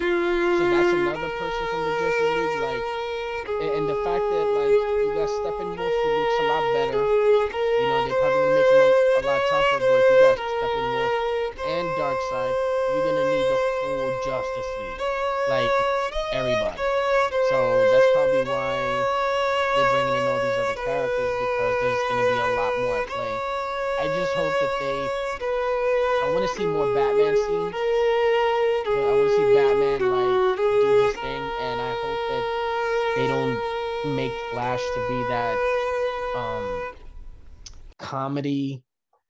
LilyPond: \new Staff \with { instrumentName = "violin" } { \time 4/4 \tempo 4 = 52 f'4 ais'2 gis'4~ | gis'4 ais'4 gis'8 ais'8 c''4 | cis''8 c''8 ais'4 c''2~ | c''4 cis''4 dis''8 cis''8 c''4 |
cis''2 b'2 | cis''2 b'4 gis'4 | ais'4 gis'4 fis'8 gis'8 ais'4~ | ais'2 b'2 | }